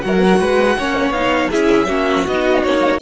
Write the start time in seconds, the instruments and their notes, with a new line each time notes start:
0.00 cello F#3, viola F#4, violin A#4 F#5
0.39 cello G#3, violin B4
0.78 cello A#3, viola C#4, violin C#5
1.10 cello B3, viola D#4, violin F5
1.50 cello C#4, viola E4, violin G#4 E5
1.87 cello A#3, viola C#4, violin F#4
2.27 cello B3, viola D#4, violin D#5
2.62 cello A#3, violin C#5